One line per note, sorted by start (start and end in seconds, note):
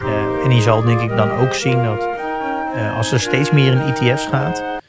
0.00 0.27 C4
0.00 0.82 D#4
0.00 0.53 G4
0.00 0.79 C5
0.28 0.53 A#3
0.53 1.06 G#3
0.53 1.07 G#4
0.79 1.07 F4
0.79 1.06 D5
1.06 1.33 G3
1.06 1.61 G4
1.06 1.33 A#4
1.06 1.59 D#5
1.35 1.60 G#3
1.35 1.59 C5
1.59 2.13 A#3
1.59 2.15 F4
1.59 2.66 A#4
1.59 2.17 F5
2.15 2.39 D#4
2.15 3.22 D#4
2.15 2.71 G5
2.39 2.65 C#4
2.65 3.19 C4
2.65 3.21 C5
2.65 3.75 G#5
3.20 3.73 D4
3.20 3.74 F4
3.20 4.27 A#4
3.74 4.80 D#4
3.74 4.26 D#4
3.74 4.29 G5
4.26 4.80 G#3
4.26 4.80 C5
4.26 4.80 F#5